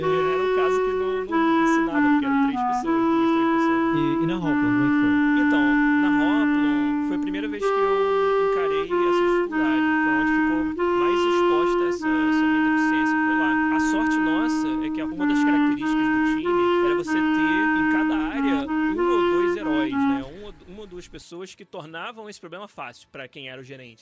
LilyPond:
\new Staff \with { instrumentName = "clarinet" } { \time 4/4 \tempo 4 = 95 fis'2 e'4 d'8 cis'8 | b8 e'2~ e'8 d'4~ | d'1 | g'2 f'4 dis'4~ |
dis'4 f'2 dis'4~ | dis'1 | d'4 dis'4 f'4 dis'4~ | dis'4 cis'8 dis'8 f'4 dis'8 cis'8 | }